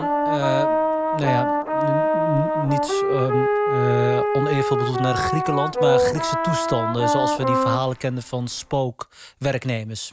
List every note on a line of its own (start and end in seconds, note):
0.00 0.40 D4
0.40 1.23 D#4
1.24 1.65 D4
1.66 2.67 D#4
2.67 2.88 D4
2.88 3.28 G4
3.28 4.93 G#4
4.93 5.73 F#4
5.73 6.14 B3
6.15 6.97 E4
6.98 7.39 D4
7.40 7.82 C4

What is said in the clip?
eh, nou ja, n- n- niet ehm eh, oneven bedoeld naar Griekenland, maar Griekse toestanden. Zoals we die verhalen kenden van spookwerknemers.